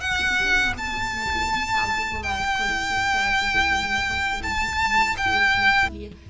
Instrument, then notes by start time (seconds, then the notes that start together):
violin
0.00 F#5
0.77 A5
2.22 G5
4.42 A5
5.17 G5